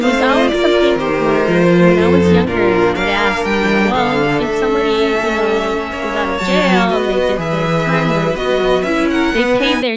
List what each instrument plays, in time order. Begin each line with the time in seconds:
0.00 cello A3, viola C4, violin C5 F5
0.28 violin D#5
0.47 viola F4, violin A#4 D5
0.53 cello A#3
0.95 cello D#3, viola G4, violin C5
1.47 cello F3, viola F4
1.96 cello F2, violin A4
2.21 viola D#4
2.45 cello A#2, viola D4, violin F4 A#4
2.94 cello A#3, violin A#4 F5
3.44 cello G3, violin G5
3.94 cello D3, violin A4 F5
4.41 cello A3, violin E5
4.90 viola C#4
5.90 cello A#3, violin C#5
6.37 cello F#3, viola F#4, violin A5
6.89 cello B3, violin B4 D#5
7.37 cello E3, viola G#4, violin E5
8.35 cello B3, viola F#4, violin D#5
8.82 cello C#4, viola E4, violin E5
9.10 violin A#4 F#5
9.33 cello B3, viola B3, violin B4
9.60 viola D#4, violin G#5